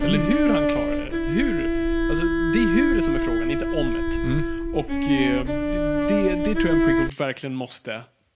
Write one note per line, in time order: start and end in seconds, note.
0.00 1.08 D4
1.11 4.87 E4
4.87 5.42 C#4
5.46 6.55 D4
6.55 7.09 E4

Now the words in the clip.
Eller hur han klarar det. Hur. Alltså, det är hur som är frågan, inte omet. Och eh, det, det, det tror jag en prequel verkligen måste